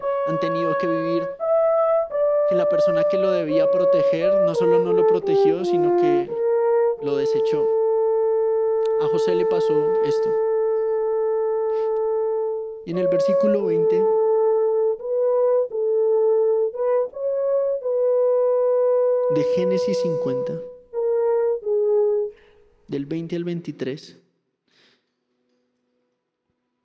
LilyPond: \new Staff \with { instrumentName = "horn" } { \time 4/4 \tempo 4 = 86 cis''2 e''4 d''4~ | d''4 cis''4 d''8 ais'8 a'8 g'8 | f'4 ais'4 a'2~ | a'1~ |
a'2~ a'8 cis''4 a'8~ | a'4. b'4 a'4. | b'8 cis''4 b'2~ b'8~ | b'2 ais'4 gis'4 | }